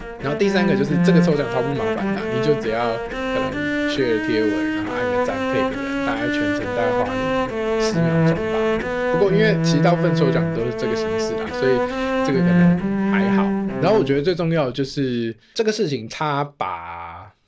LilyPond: \new Staff \with { instrumentName = "cello" } { \time 4/4 \tempo 4 = 136 ais8 a8 g4 f4 ais4 | a8 g8 a4 ais4 c'4 | d'4 dis'2 b4 | c'4 cis'4 d'4 b4 |
c'4 a4 e4 a4 | b4 e2. | a2 b4 c'4 | f4 g2 c4 | }